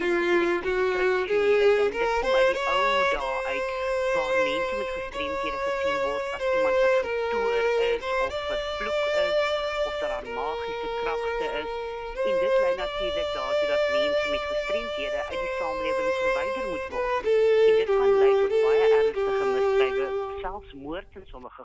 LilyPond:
\new Staff \with { instrumentName = "violin" } { \time 4/4 \tempo 4 = 94 f'4 fis'4 gis'4 ais'8 c''8 | cis''4 c''2. | cis''2 c''4 ais'4~ | ais'8 c''8 d''2. |
ais'2. c''4 | d''1 | c''2~ c''8 b'8 a'4 | g'4 a'4 g'2 | }